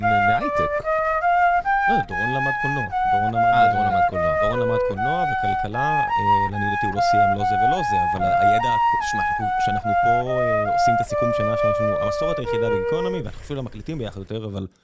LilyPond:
\new Staff \with { instrumentName = "flute" } { \time 4/4 \tempo 4 = 145 f''4 d''4 dis''4 f''4 | g''4 gis''2 fis''4 | f''4 fis''8 f''8 dis''4 b'4 | fis''4.~ fis''16 gis''4 ais''4 gis''16~ |
gis''8. f''4 fis''4 gis''4 f''16~ | f''8. ais''4 gis''4 fis''4 f''16~ | f''8. dis''4 f''4 d''4~ d''16~ | d''2 ais'2 | }